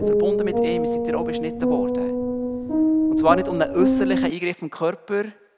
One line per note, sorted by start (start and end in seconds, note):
0.00 0.52 G#3
0.52 1.60 A#3
1.60 2.69 B3
2.69 3.23 D#4
3.27 3.78 C#4
3.78 4.30 C4